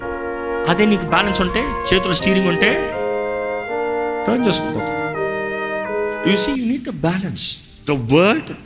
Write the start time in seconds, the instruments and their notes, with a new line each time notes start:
0.00 tuba A#3, trombone C#4, horn F4, trumpet A#4
1.09 trombone D#4, trumpet C5
1.44 trombone F4, horn A#4, trumpet C#5
1.82 horn C#5
2.18 tuba C4, trombone D#4, horn G4, trumpet D#5
2.56 tuba A#3
2.91 tuba G#3, horn C5, trumpet F5
3.64 tuba A#3, trombone D4, horn A#4
4.37 tuba D#3, trombone D#4, trumpet G5
4.76 trombone D4, trumpet F5
5.13 tuba G3, trombone D#4, trumpet D#5
5.84 tuba G#3, horn G#4, trumpet B4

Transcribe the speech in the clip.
అదే నీకు బ్యాలెన్స్ ఉంటే చేతులు స్టీరింగ్ ఉంటే టర్న్ చేసుకుని పోతావు. You see you need the balance the word